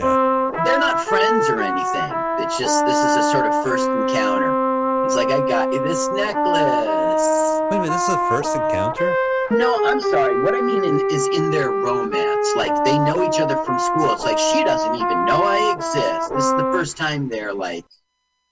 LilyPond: \new Staff \with { instrumentName = "trombone" } { \time 4/4 \tempo 4 = 114 c'4 e'4 a'4 fis'4 | e'4 d'2 c'4~ | c'1 | d'4 dis'2 f'4 |
dis'4 c''4 ais'8 gis'8 g'4~ | g'2. gis'4 | d'4 dis'4 f'4 dis'4~ | dis'8 f'4. e'4 c'4 | }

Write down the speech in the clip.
Yeah. they're not friends or anything. It's just this is a sort of first encounter. It's like I got you this necklace. Wait a minute, this is the first encounter? No, I'm sorry. What I mean in, is in their romance. Like they know each other from school. It's like she doesn't even know I exist. This is the first time they're like.